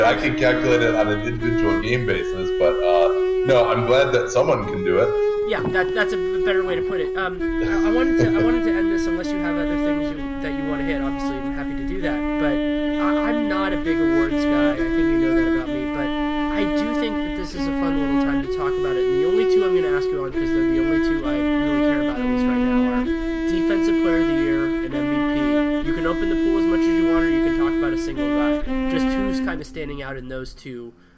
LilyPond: \new Staff \with { instrumentName = "viola" } { \time 4/4 \tempo 4 = 65 dis'4. e'8 fis'2~ | fis'4 gis'4 fis'2 | e'2 d'4 cis'4~ | cis'4 d'2 e'8 d'8 |
e'4 d'2 cis'4 | fis'2 e'4 d'4 | b4 e'2 d'4 | e'2~ e'8 d'8 c'4 | }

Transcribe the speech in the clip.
it. I can calculate it on an individual game basis, but uh, no, I'm glad that someone can do it. Yeah, that that's a better way to put it. Um, I, I wanted to I wanted to end this unless you have other things you that you want to hit. Obviously, I'm happy to do that, but I, I'm not a big awards guy. I think you know that about me, but I do think that this is a fun little time to talk about it. And the only two I'm going to ask you on, because they're the only two I really care about, at least right now, are Defensive Player of the Year and MVP. You can open the pool as much as you want, or you can talk about a single guy. Just who's kind of standing out in those two